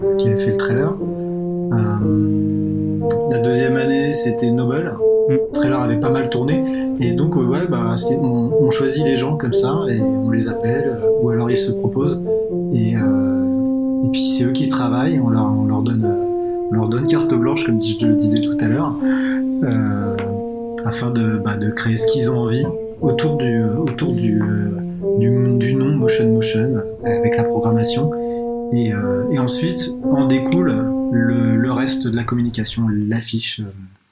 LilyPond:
\new Staff \with { instrumentName = "tuba" } { \time 4/4 \tempo 4 = 60 g4 f4 dis4 ais4~ | ais4 a8 d'8 ais8 c'8 f4 | ais8 a8 ais8 g8 c'8 ais8 a8 g8 | f16 a16 f8 c'2. |
f'4 e'4 d'4 c'4 | ais2 a4 ais4 | f4 g4 a4 ais4~ | ais4 b4 c'2 | }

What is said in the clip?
qui avait fait le trailer. Euh, la deuxième année, c'était Noble. Mm. Le trailer avait pas mal tourné. Et donc ouais bah on, choisit les gens comme ça et on les appelle euh, ou alors ils se proposent. Et euh, et puis c'est eux qui travaillent. On leur on leur donne euh, leur donne carte blanche comme je le disais tout à l'heure afin de bah, de créer ce qu'ils ont envie autour du autour du du, nom motion motion avec la programmation. Et, et ensuite en découle le, le reste de la communication l'affiche